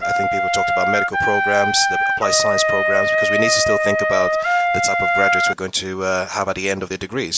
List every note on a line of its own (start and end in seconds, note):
0.00 1.11 F5
1.12 2.21 G5
2.21 4.43 D#5
4.43 5.53 F5